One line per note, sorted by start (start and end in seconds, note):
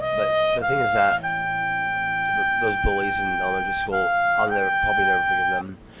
0.00 0.59 D#5
0.60 1.19 F5
1.22 3.89 G5
3.90 4.49 F5
4.49 5.61 G5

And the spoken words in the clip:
But the thing is that those bullies in elementary school, I'll never probably never forgive them.